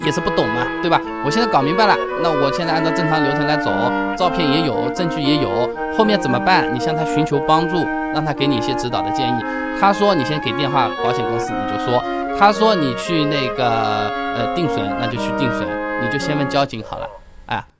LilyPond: <<
  \new Staff \with { instrumentName = "flute" } { \time 4/4 \tempo 4 = 115 b'2 cis''2 | d''4 e''4 fis''8 f''4.~ | f''2. g''4~ | g''4 f''4 g''2 |
gis''4 g''4 gis''2~ | gis''4 fis''2 f''4 | dis''2 f''2~ | f''4 dis''4 c''4 cis''4 | }
  \new Staff \with { instrumentName = "oboe" } { \time 4/4 gis'2 a'4 cis''4 | b'4 a'2 ais'4 | c''4 ais'2.~ | ais'1~ |
ais'2 gis'4 c''4 | cis''2 dis''4. cis''8~ | cis''4 c''4 cis''2~ | cis''8 c''8 ais'4 gis'2 | }
  \new Staff \with { instrumentName = "clarinet" } { \time 4/4 e'2. fis'4~ | fis'4 e'4 d'2 | c'4 d'8 dis'8 f'4 dis'4~ | dis'4. d'8 dis'2 |
f'4 dis'2~ dis'16 fis'16 dis'8 | f'4 fis'8 f'8 dis'4 f'8 gis'8 | ais'4 gis'2. | cis'4 dis'2 cis'4 | }
  \new Staff \with { instrumentName = "bassoon" } { \time 4/4 e2 a4 ais4 | b4 cis'4 d'4 g4 | a4 ais8 c'8 d'8 ais8 dis8 f8 | g8 dis8 ais4 dis4 dis'4 |
d'4 dis'4 c'4 gis4 | cis'8 c'8 ais4 c'4 cis'4 | fis4 gis4 cis4 cis'8 c'8 | ais8 gis8 g4 gis4 f4 | }
>>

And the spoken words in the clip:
也是不懂嘛，对吧？我现在搞明白了，那我现在按照正常流程来走，照片也有，证据也有，后面怎么办？你向他寻求帮助，让他给你一些指导的建议。他说你先给电话保险公司，你就说，他说你去那个呃定损，那就去定损，你就先问交警好了，哎。